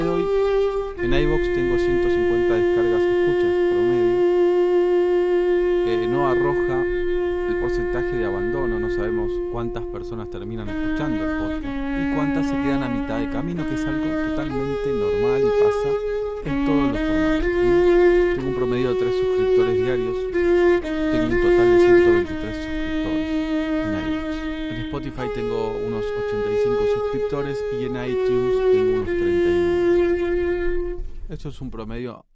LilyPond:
\new Staff \with { instrumentName = "viola" } { \time 4/4 \tempo 4 = 62 g'4 f'2.~ | f'1~ | f'2. dis'4 | cis'2 dis'4 gis'4~ |
gis'4 cis'8 dis'8 f'4 fis'4~ | fis'4 f'8 dis'8 f'4 dis'4~ | dis'2 gis'2~ | gis'4 fis'4 f'2 | }